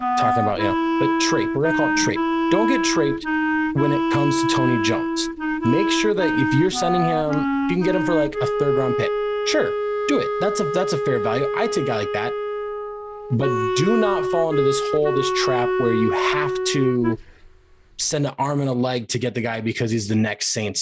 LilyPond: \new Staff \with { instrumentName = "clarinet" } { \time 4/4 \tempo 4 = 112 b4 e'2 dis'4 | e'2 dis'4 e'4~ | e'2 dis'8 e'4 dis'8~ | dis'8 b4 cis'4 dis'4 gis'8~ |
gis'1~ | gis'1~ | gis'4 fis'2 gis'4 | fis'2.~ fis'8. e'16 | }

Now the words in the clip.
talking about, you know, but trape. We're going to call it trape. Don't get traped when it comes to Tony Jones. Make sure that if you're sending him, if you can get him for like a third round pick, sure, do it. That's a that's a fair value. I take a guy like that. But do not fall into this hole, this trap where you have to send an arm and a leg to get the guy because he's the next Saints